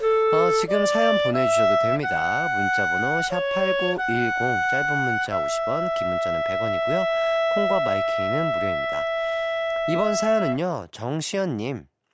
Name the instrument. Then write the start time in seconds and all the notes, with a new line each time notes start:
clarinet
0.00 A4
0.67 D5
1.32 E5
2.02 F#5
3.30 C#5
3.97 F#5
5.30 E5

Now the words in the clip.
어, 지금 사연 보내주셔도 됩니다. 문자번호 샵8910, 짧은 문자 50원, 긴 문자는 100원이고요. 콩과 마이케이는 무료입니다. 이번 사연은요, 정시연님.